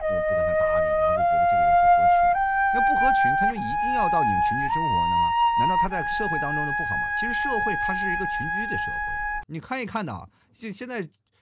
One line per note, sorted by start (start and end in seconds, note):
0.00 1.17 D#5
1.17 2.34 F5
2.34 3.51 G5
3.55 4.68 G#5
4.68 5.86 A#5
5.89 9.42 G#5